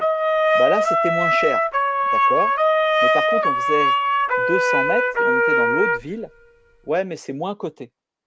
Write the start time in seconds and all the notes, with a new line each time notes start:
0.00 D#5
0.85 E5
1.72 C#5
2.56 D#5
3.42 C#5
4.29 B4
5.15 A#4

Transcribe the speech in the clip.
bah là, c'était moins cher, d'accord? Mais par contre, on faisait 200 mètres et on était dans l'autre ville. Ouais, mais c'est moins coté.